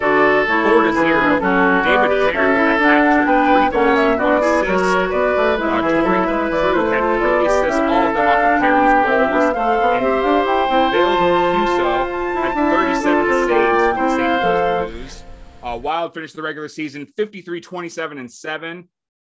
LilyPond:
<<
  \new Staff \with { instrumentName = "flute" } { \time 4/4 \tempo 4 = 129 d''4 cis''4 b'4 a'4 | d''4 e''4 fis''4 g''4 | fis''8 e''8 d''4 cis''4 d''4 | e''2 d''8 c''4 d''8~ |
d''8 e''4 f''4 g''4 e''8~ | e''8 f''4 e''8 f''8 g''4 a''8~ | a''4. g''8 a''2~ | a''4 g''4. f''4. | }
  \new Staff \with { instrumentName = "oboe" } { \time 4/4 a'2 gis'4 fis'4~ | fis'8 b'8 a'2 b'4 | cis''4 fis'8 gis'8 ais'4 b'4~ | b'8 gis'8 a'8 b'4. a'4 |
g'4 a'4. g'4.~ | g'8 c''2.~ c''8~ | c''2. e''4 | a'4 d''4 c''2 | }
  \new Staff \with { instrumentName = "clarinet" } { \time 4/4 fis'4 e'4. d'8 cis'4 | b8 g'8 fis'8 e'8 d'2 | cis'4 d'8 e'8 fis'2 | e'2. f'4 |
g'8 e'4 d'2 c'8 | d'8 a'4 g'4. e'8 f'8~ | f'2. e'4 | f'2 e'4 a'4 | }
  \new Staff \with { instrumentName = "bassoon" } { \time 4/4 d4 a4 e4 fis4 | b4 cis'4 d'4 b4 | ais4 b4 fis4 b8 a8 | gis8 e8 fis8 gis8 e8 a4 b8~ |
b8 cis'4 d'4 b4 c'8 | b8 a8 b8 c'8 d'8 e'8 c'8 f'8 | f4 f'4. e'8 d'8 cis'8 | d'8 c'8 ais4 c'4 f4 | }
>>